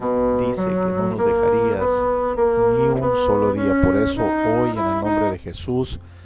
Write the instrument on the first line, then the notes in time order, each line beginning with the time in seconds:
bassoon
0.00 B2
0.56 F#3
1.17 A#3
1.78 B3
2.35 A#3
3.01 B3
3.55 C#4
4.16 D#4
4.75 E4
5.03 D#4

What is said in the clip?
dice que no nos dejarías ni un solo día. Por eso hoy en el nombre de Jesús